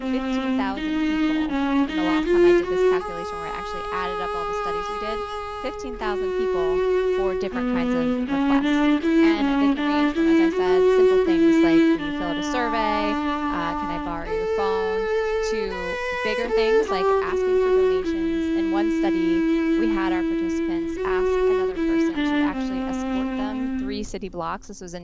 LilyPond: \new Staff \with { instrumentName = "viola" } { \time 4/4 \tempo 4 = 80 c'4 dis'4 cis'8 dis'8 f'8 fis'8 | gis'1 | fis'2 b4 cis'8 d'8 | e'8 cis'8 d'8 e'8 fis'4 e'4 |
d'2. a'4~ | a'4 b'4 a'8 g'8 fis'4 | e'1 | fis'4 e'8 d'8 c'2 | }